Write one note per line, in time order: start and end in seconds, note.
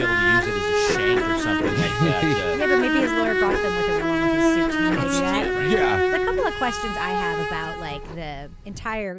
0.00 0.42 F4
0.42 0.89 G#4
0.94 1.17 F#4
1.20 1.40 E4
1.40 1.63 D#4
1.68 2.60 G#4
2.60 2.80 F#4
2.80 3.04 D#4
3.05 3.26 E4
3.26 3.50 F#4
3.54 4.00 G#4
4.00 4.70 E4
4.70 4.93 D#4
4.94 5.42 C#4
5.44 6.38 F#4
6.38 8.03 G#4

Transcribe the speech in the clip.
able to use it as a shank or something like that. Uh, yeah, but maybe his lawyer brought them with him along with his suit. You know how they do that? Yeah, right. Yeah. So a couple of questions I have about like the entire